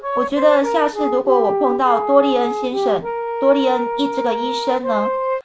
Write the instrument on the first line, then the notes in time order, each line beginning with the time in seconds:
saxophone
0.00 C#5
0.34 C5
0.61 A#4
0.91 G#4
1.21 G4
1.81 G#4
2.70 G4
3.01 A#4
4.81 C5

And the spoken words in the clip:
我觉得下次如果我碰到多利恩先生，多利恩一这个医生呢，